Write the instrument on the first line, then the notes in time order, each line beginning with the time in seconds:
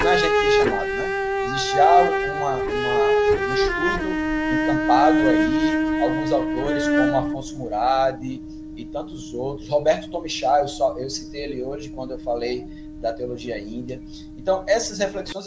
cello
0.00 G#4
0.67 G4
2.68 G#4
3.35 G4
3.68 F4
3.98 D#4
6.66 D4
7.33 D#4